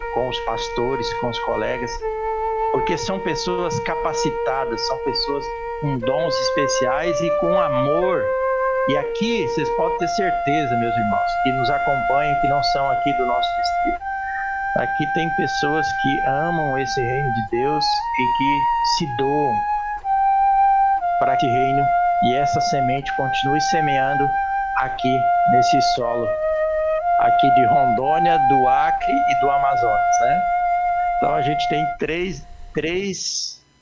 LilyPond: \new Staff \with { instrumentName = "flute" } { \time 4/4 \tempo 4 = 60 ais'2 a'4 ais'4~ | ais'2 c''4 d''4 | c''4 ais'4 f''2~ | f''2 g''2~ |
g''4. gis''8 ais''4 gis''4 | g''4 f''2 g''4~ | g''4 f''4 dis''4 f''4 | g''4 f''2. | }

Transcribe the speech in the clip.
com os pastores, com os colegas, porque são pessoas capacitadas, são pessoas com dons especiais e com amor. E aqui vocês podem ter certeza, meus irmãos, que nos acompanham, que não são aqui do nosso distrito, Aqui tem pessoas que amam esse reino de Deus e que se doam para que reino e essa semente continue semeando aqui nesse solo aqui de Rondônia, do Acre e do Amazonas, né? Então a gente tem três, três